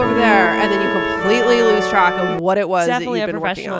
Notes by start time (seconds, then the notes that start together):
0.00 A3 E4 A4 C#5
0.59 G#3
1.18 F#3 F#4 D5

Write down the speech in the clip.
over there. And then you completely lose track of what it was definitely a professional.